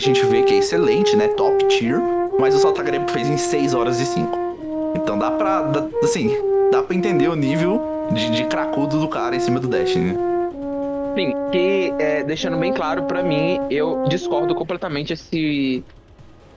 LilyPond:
\new Staff \with { instrumentName = "horn" } { \time 4/4 \tempo 4 = 131 g'4. gis'4. g'4 | f'4 g'4 f'2~ | f'2 dis'2~ | dis'4 ais'8 gis'8 g'4 f'4 |
dis'1 | f'4 fis'4 f'4 cis'4~ | cis'2. c'4 | cis'2 c'4 f'4 | }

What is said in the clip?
gente vê que é excelente, né? Top tier, mas o Saltagrepo fez em 6 horas e 5. Então dá pra. Dá, assim, dá pra entender o nível de, de cracudo do cara em cima do Destiny, né? Sim, que é, deixando bem claro para mim, eu discordo completamente esse